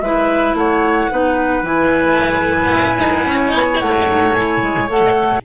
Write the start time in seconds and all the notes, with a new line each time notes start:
0.00 G#3 E4 B4 E5
0.54 A3 C#5 F#5
1.10 B3 D#4 B4
1.62 E3 E4 G#5
2.69 E4
2.99 D#4
3.25 C#4 C#5
3.53 B3
3.79 A3 F#5
4.07 D#4
4.33 E4 G#5
4.62 G#3
4.87 A3 A4 F#5